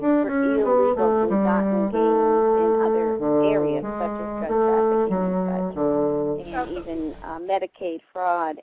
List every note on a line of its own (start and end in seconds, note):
0.00 0.26 D4
0.26 0.58 C#4
0.63 0.95 B3
0.95 1.27 A3
1.29 1.91 G3
1.91 3.18 A3
3.18 3.82 D3
3.82 4.45 G#3
4.47 5.08 A3
5.08 5.72 F#3
5.74 6.38 D3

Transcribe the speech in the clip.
for illegally gotten gains in other areas such as drug trafficking and such, and Okay. even uh, Medicaid fraud.